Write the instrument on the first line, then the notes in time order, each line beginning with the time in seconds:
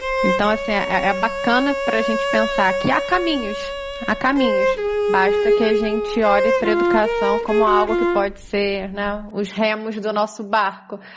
violin
0.00 C5
0.42 C#5
4.36 C5
4.76 G#4
6.22 C5
6.63 F4
7.02 A#4
7.48 G#4
7.66 F#4
7.88 F4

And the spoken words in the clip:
Então, assim, é, é bacana para a gente pensar que há caminhos, há caminhos, Basta que a gente olhe para a educação como algo que pode ser né, os remos do nosso barco,